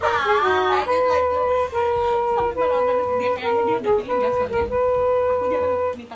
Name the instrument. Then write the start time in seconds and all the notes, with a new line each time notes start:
saxophone
0.00 A#4
0.24 G#4
0.40 F#4
0.85 B4
1.71 A#4
2.54 B4
3.41 A#4
3.81 G#4
4.06 B4
4.49 A#4
4.68 B4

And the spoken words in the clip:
lanjut lanjut. Sampai mana tadi dia kayaknya dia ada feeling ya soalnya. Aku jarang minta